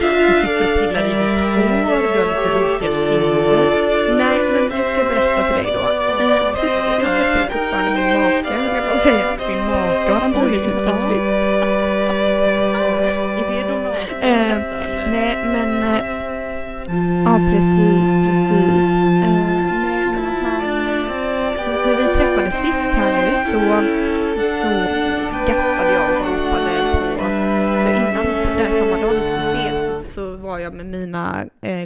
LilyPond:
<<
  \new Staff \with { instrumentName = "violin" } { \time 4/4 \tempo 4 = 64 f''4 e''2 d''4~ | d''4 e''4 d''4 dis''8 f''8 | g''4 f''4 dis''4 d''4~ | d''2. e''4~ |
e''2 a''2~ | a''2. g''4~ | g''2 fis''4 g''4 | fis''4 e''2 fis''4 | }
  \new Staff \with { instrumentName = "violin" } { \time 4/4 e''8 d''4. cis''4 a'4~ | a'8 b'8 c''4 d''4 c''4 | ais'8 c''8 d''4 c''4 b'4~ | b'2. c''4~ |
c''1~ | c''2 d''2 | c''4 a'2 b'4 | fis'4 b'4 a'2 | }
  \new Staff \with { instrumentName = "viola" } { \time 4/4 f'8 a'8 ais'4 a'8 g'8 f'4~ | f'4 g'2.~ | g'1~ | g'1~ |
g'2 f'2~ | f'2. g'8 f'8 | dis'4 e'4 d'2~ | d'2 cis'4 a4 | }
  \new Staff \with { instrumentName = "cello" } { \time 4/4 d'4 g4 a4 d4 | d'4 c'4 b4 c'8 d'8 | dis'4 b4 c'4 g4~ | g2. c'4~ |
c'2 f2~ | f4 f'8 e'8 d'8 c'8 b4 | c'4 cis'4 d'4 b4 | a4 g4 a4 d4 | }
>>